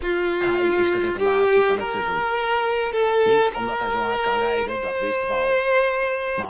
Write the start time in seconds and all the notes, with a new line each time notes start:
0.02 F4
1.18 G4
1.79 A#4
2.92 A4
3.53 A#4
4.67 C5